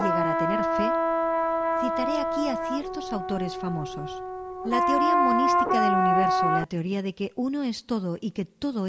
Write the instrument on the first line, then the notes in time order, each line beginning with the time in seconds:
trombone
0.00 E4
2.81 F#4
4.71 F4
5.68 F#4